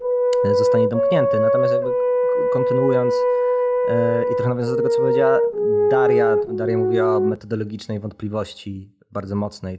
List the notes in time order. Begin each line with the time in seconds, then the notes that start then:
0.00 B4
0.92 C#5
1.82 B4
4.63 A#4
5.52 G#4
6.47 F#4